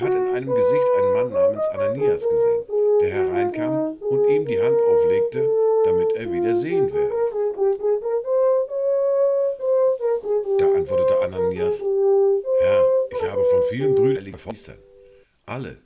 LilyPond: \new Staff \with { instrumentName = "horn" } { \time 4/4 \tempo 4 = 135 fis'4 b'2 cis''8 dis''8 | cis''8 gis'8 ais'4 gis'4 fis'8 f'8 | dis'4 gis'4 ais'2 | a'2 f'4 g'8 gis'8 |
ais'8 gis'8 g'8 gis'8 ais'8 c''4 cis''8~ | cis''4. c''4 ais'8 gis'8 g'8~ | g'8 c''4 ais'8 gis'8 g'4. | c''4. b'16 a'16 b'4 g'4 | }